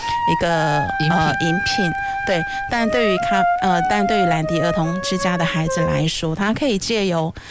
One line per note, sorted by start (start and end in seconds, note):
0.00 0.42 A#5
0.46 0.86 G#5
0.86 2.73 G5
2.76 3.16 D#5
3.16 3.56 F5
3.56 3.97 F#5
3.97 4.38 F5
4.41 4.82 D#5
4.83 5.64 C#5
5.64 6.06 C5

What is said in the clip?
一个呃饮品，对，但对于咖呃，但对于兰迪儿童之家的孩子来说，他可以借由